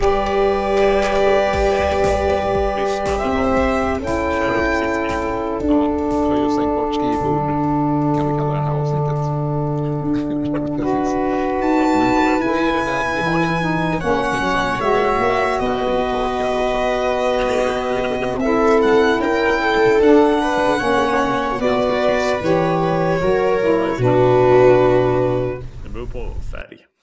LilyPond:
<<
  \new Staff \with { instrumentName = "violin" } { \time 4/4 \tempo 4 = 75 d''1 | e''4 g''2 fis''4~ | fis''1~ | fis''2~ fis''8 a''4 gis''8~ |
gis''4. fis''4 e''4 dis''8~ | dis''2. e''8 fis''8 | g''4 fis''2 d''4 | cis''2 b'2 | }
  \new Staff \with { instrumentName = "viola" } { \time 4/4 b'1 | c''4 a'2.~ | a'1~ | a'4. b'2~ b'8~ |
b'4. cis''2 b'8~ | b'2. a'4 | ais'8 a'4 b'8 cis''4 b'4~ | b'4 ais'4 fis'2 | }
  \new Staff \with { instrumentName = "saxophone" } { \time 4/4 g'1~ | g'4 e'2 d'4~ | d'1~ | d'4. fis'2 e'8~ |
e'4 dis'8 cis'4 fis'4.~ | fis'2. e'4~ | e'4 d'4 cis'4 fis'4 | g'4 fis'8 e'8 d'2 | }
  \new Staff \with { instrumentName = "tuba" } { \time 4/4 g1 | c'4 cis'2 d'4~ | d'4 d2.~ | d8 d'2 dis'4 e'8~ |
e'8 e4 ais8 fis8 gis8 ais8 b8~ | b2. c'4 | cis'4 d'4 ais4 b4 | e4 fis4 b,2 | }
>>